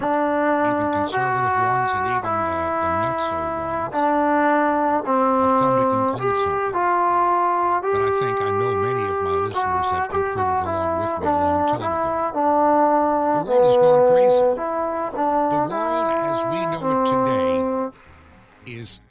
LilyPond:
\new Staff \with { instrumentName = "trombone" } { \time 4/4 \tempo 4 = 107 d'2 fis'2 | e'2. d'4~ | d'4 c'2 g'4 | f'2 g'2~ |
g'4 fis'4 g'8 fis'8 e'4 | d'4 e'4 d'2 | b2 e'4 d'4 | e'2 c'2 | }